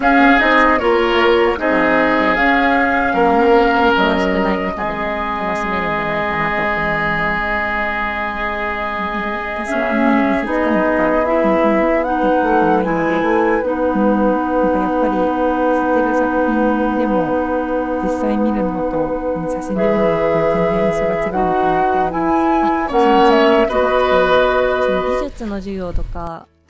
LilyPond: <<
  \new Staff \with { instrumentName = "flute" } { \time 4/4 \tempo 4 = 76 f''8 dis''8 cis''4 dis''4 f''4~ | f''4 dis''2.~ | dis''1~ | dis''16 e''4 dis''4 e''4 fis''8.~ |
fis''16 gis''4 fis''2~ fis''8.~ | fis''1~ | fis''4 e''2 fis''4 | gis''4 fis''8 e''8 dis''2 | }
  \new Staff \with { instrumentName = "oboe" } { \time 4/4 gis'4 ais'4 gis'2 | ais'2 gis'2~ | gis'1~ | gis'2.~ gis'16 b'8.~ |
b'1~ | b'1~ | b'1~ | b'4 cis''4 b'2 | }
  \new Staff \with { instrumentName = "clarinet" } { \time 4/4 cis'8 dis'8 f'4 dis'4 cis'4~ | cis'2 c'2~ | c'1~ | c'16 cis'4 dis'4 e'4 dis'8.~ |
dis'16 e'4 dis'2~ dis'8.~ | dis'1~ | dis'4 gis'2 fis'4 | e'4 cis'4 fis'2 | }
  \new Staff \with { instrumentName = "bassoon" } { \time 4/4 cis'8 c'8 ais4 c'4 cis'4 | ais4 fis4 gis2~ | gis1~ | gis16 cis'4 b2~ b8 a16~ |
a16 gis8 a8 b2~ b8.~ | b1~ | b4 e2 dis'4 | e'4 ais4 b2 | }
>>